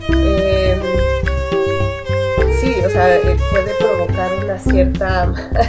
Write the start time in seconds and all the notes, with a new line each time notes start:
0.00 D#5
0.82 C5
1.24 C#5
2.04 C5
2.47 A#4
2.87 G#4
3.38 C#5
3.67 C5
4.13 C#5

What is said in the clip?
Em, sí, o sea, eh, puede provocar una cierta